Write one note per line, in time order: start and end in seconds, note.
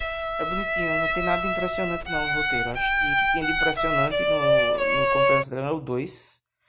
0.00 2.04 E5
2.05 2.73 F#5
2.75 3.41 G5
3.41 3.75 F#5
3.75 4.09 E5
4.11 4.77 D5
4.77 5.44 C#5